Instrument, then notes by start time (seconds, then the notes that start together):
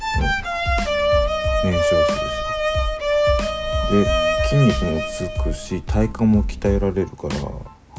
violin
0.00 A5
0.20 G5
0.44 F5
0.85 D5
1.27 D#5
1.71 D5
2.13 D#5
2.99 D5
3.41 D#5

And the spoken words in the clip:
うん、燃焼するし。で筋肉もつくし体幹も鍛えられるから